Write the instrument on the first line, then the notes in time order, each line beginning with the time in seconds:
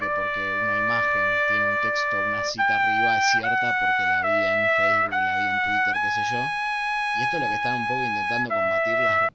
trumpet
0.00 D5
2.57 G5
3.43 F#5
4.23 E5
5.11 F#5
5.93 G#5
8.49 E5